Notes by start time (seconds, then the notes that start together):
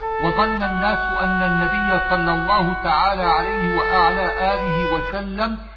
0.00 A4
0.60 F#4
3.21 A4
4.49 B4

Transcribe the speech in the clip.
وظن الناس أن النبي صلى الله تعالى عليه وأعلى آله وسلم